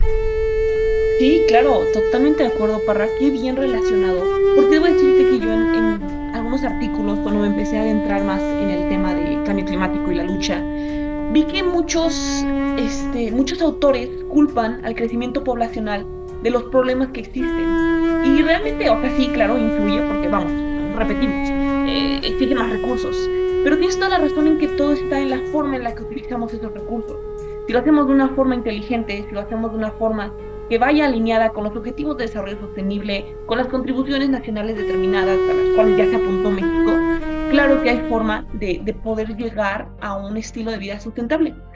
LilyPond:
\new Staff \with { instrumentName = "viola" } { \time 4/4 \tempo 4 = 50 a'2. fis'8 g'8 | fis'8 e'8 d'2.~ | d'2 cis'4 fis'4~ | fis'2~ fis'8 e'4 d'8~ |
d'4. cis'4 fis'4.~ | fis'4. gis'2~ gis'8~ | gis'1~ | gis'4 fis'4. e'8 dis'4 | }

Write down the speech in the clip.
Sí, claro, totalmente de acuerdo, Parra. Qué bien relacionado. Porque debo decirte que yo en, algunos artículos, cuando me empecé a adentrar más en el tema de cambio climático y la lucha, vi que muchos, este, muchos autores culpan al crecimiento poblacional de los problemas que existen. Y realmente, o sea, sí, claro, influye porque, vamos, repetimos, eh, exigen más recursos. Pero tienes toda la razón en que todo está en la forma en la que utilizamos esos recursos. Si lo hacemos de una forma inteligente, si lo hacemos de una forma que vaya alineada con los objetivos de desarrollo sostenible, con las contribuciones nacionales determinadas a las cuales ya se apuntó México, claro que hay forma de, poder llegar a un estilo de vida sustentable.